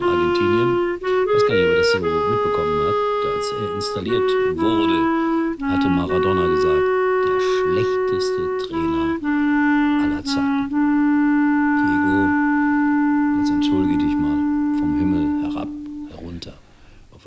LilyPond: \new Staff \with { instrumentName = "clarinet" } { \time 4/4 \tempo 4 = 119 f'2 fis'8 gis'8 ais'4 | gis'1 | fis'4 e'2 cis'4 | fis'1~ |
fis'4~ fis'16 e'4 d'4.~ d'16~ | d'16 cis'4 d'2~ d'8.~ | d'1~ | d'1 | }